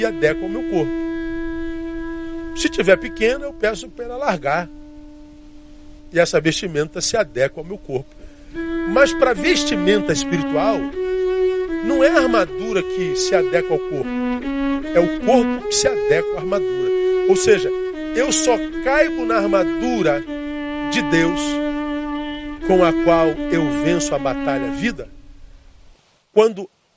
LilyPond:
\new Staff \with { instrumentName = "viola" } { \time 4/4 \tempo 4 = 77 e'1~ | e'4 d'2.~ | d'2. e'4 | d'4 cis'4 fis'4 e'4 |
fis'2 b8 cis'8 dis'8 b8 | gis'4 fis'2 dis'4 | e'2 d'2~ | d'4 e'4 d'4 cis'4 | }